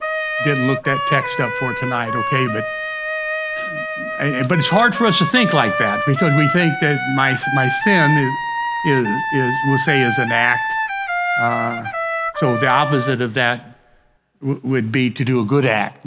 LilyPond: \new Staff \with { instrumentName = "trumpet" } { \time 4/4 \tempo 4 = 146 dis''2 cis''4 b'4~ | b'4 cis''4 dis''2~ | dis''2. b'4 | cis''4 d''2 e''4 |
fis''2 g''4 a''4 | ais''2 a''2 | g''4 a''4. g''8 f''4 | e''8 f''16 g''16 e''4 d''2 | }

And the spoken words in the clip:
didn't look that text up for tonight, okay? But, but it's hard for us to think like that because we think that my, my sin is, is, is, we'll say, is an act. Uh, so the opposite of that w- would be to do a good act.